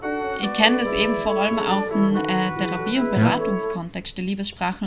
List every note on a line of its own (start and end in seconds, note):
0.00 0.21 D4
0.00 0.84 F#4
0.00 0.42 A4
0.00 0.43 F#5
0.21 0.40 C#4
0.40 0.61 B3
0.40 1.25 B4
0.40 1.27 D5
0.61 0.82 A3
0.83 1.23 G#3
0.83 1.67 E4
1.23 1.45 A3
1.23 2.52 A4
1.23 1.69 C#5
1.51 1.68 G#3
1.67 1.90 F#3
1.67 1.88 D4
1.67 1.90 D5
1.89 2.08 E3
1.89 2.10 E4
1.89 2.12 C#5
2.08 2.51 D#3
2.08 2.94 F#4
2.15 3.38 B4
2.55 2.76 E3
2.55 2.76 G#4
2.76 2.98 F#3
2.76 2.97 A4
2.94 3.17 G#3
2.94 3.79 E4
2.94 3.59 B4
3.17 3.36 E3
3.36 3.79 A3
3.36 3.80 C#5
3.59 3.80 A4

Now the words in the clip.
Ich kenne das eben vor allem aus dem äh, Therapie- und Beratungskontext ja. der Liebessprachen.